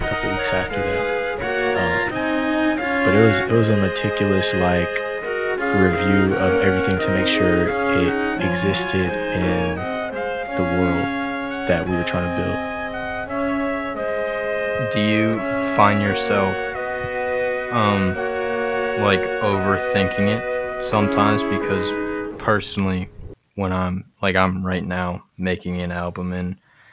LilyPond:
<<
  \new Staff \with { instrumentName = "trumpet" } { \time 4/4 \tempo 4 = 86 fis''4 f''4 fis''8 ais''8 gis''4 | f''4 dis''2. | f''4 fis''4 dis''4 f''8 fis''8 | gis''2 fis''8 f''4.~ |
f''8 fis''8 gis''4. fis''8 e''4 | dis''2 e''4 fis''4 | dis''2 fis''2 | dis''2 cis''4 b'4 | }
  \new Staff \with { instrumentName = "clarinet" } { \time 4/4 dis''8 cis''8 b'4 cis''4 dis''4 | cis''4 c''2~ c''8 ais'8 | gis'4 ais'4. gis'4. | cis''4 c''8 cis''8 dis''8 c''8 cis''4~ |
cis''4 dis''2 cis''4 | c''2 cis''2 | b'2 cis''2 | b'2 gis'2 | }
  \new Staff \with { instrumentName = "cello" } { \time 4/4 ais'4 gis'4 fis'8 f'8 dis'4 | f'8 fis'8 gis'2~ gis'8 fis'8 | f'8 dis'8 cis'4 dis'4 cis'8 dis'8 | f'4 dis'4 gis'2~ |
gis'1~ | gis'2. fis'4~ | fis'1~ | fis'2 e'4 dis'4 | }
  \new Staff \with { instrumentName = "double bass" } { \time 4/4 dis'4 gis4 ais4 c'4 | cis'4 gis2. | cis'8 c'8 ais4 c'4 cis'4 | f8 fis8 gis8 ais8 c'8 gis8 cis'4~ |
cis'4 c'2 cis'4 | gis2 cis'4 ais4 | b2 ais2 | b2 cis'4 gis4 | }
>>